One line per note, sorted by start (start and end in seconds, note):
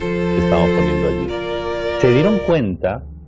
0.00 1.29 F3
0.00 2.52 F4
0.00 1.27 A4
0.00 1.27 C5
1.28 2.52 A#3
1.28 2.52 A#4
1.28 2.52 D5